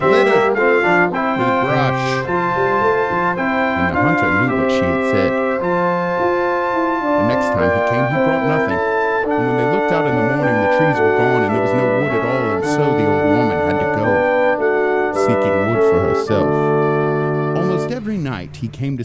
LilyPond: <<
  \new Staff \with { instrumentName = "trumpet" } { \time 4/4 \tempo 4 = 107 e''4 f''4 g''2 | a''2 g''4 f''4 | e''2 a''2~ | a''4. g''2 a''8~ |
a''8 fis''2 g''4 fis''8~ | fis''8 e''2 fis''4.~ | fis''4 g''4 fis''4 e''4~ | e''4 d''2. | }
  \new Staff \with { instrumentName = "horn" } { \time 4/4 g'4 f'4 c''2~ | c''2.~ c''8 b'8 | c''1~ | c''8 d''2 c''8 ais'8 a'8~ |
a'2~ a'8 b'4 fis'8~ | fis'8 b'4 a'2~ a'8~ | a'4 b'4 fis'4 b'4 | a'8 g'8 fis'2. | }
  \new Staff \with { instrumentName = "trombone" } { \time 4/4 c'8 ais8 c'8 d'8 e'8 f'8 g'4 | f'2 e'4 f'4 | g'2 f'2~ | f'2~ f'8 e'4.~ |
e'8 d'2.~ d'8~ | d'4. cis'4 d'4.~ | d'1 | cis'4 a2. | }
  \new Staff \with { instrumentName = "tuba" } { \time 4/4 g4 a8 f8 c'4 c4 | f8 g8 a8 f8 c'4 d'4 | c'2 f4 f'4 | e'8 d'8 c'8 ais4 c'4 cis'8~ |
cis'8 d'4. cis'8 b4 a8~ | a8 g4 a4 d4 d'8~ | d'8 cis'8 b4 a4 g4 | a4 d2. | }
>>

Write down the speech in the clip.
littered with brush. And the hunter knew what she had said. The next time he came, he brought nothing. And when they looked out in the morning, the trees were gone and there was no wood at all, and so the old woman had to go, seeking wood for herself. Almost every night he came to